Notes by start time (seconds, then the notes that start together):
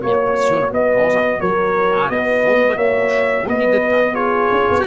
0.00 A#3 F#4 C#5
0.71 B3 B4 D#5
1.39 F#3 A#4 C#5
2.08 B3 B4 D#5
2.76 A#3 C#5 E5
3.46 B3 B4 D#5
4.13 F4 G#4 C#5
4.51 C#4
4.69 B3